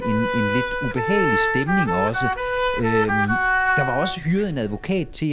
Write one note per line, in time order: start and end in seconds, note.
0.00 0.94 B4
0.95 1.65 A4
1.66 1.85 G4
1.85 2.09 A4
2.13 2.36 F#4
2.36 2.83 B4
2.83 3.06 A4
3.07 3.27 G4
3.27 4.20 F#4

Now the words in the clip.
en, en lidt ubehagelig stemning også. Øhm, der var også hyret en advokat til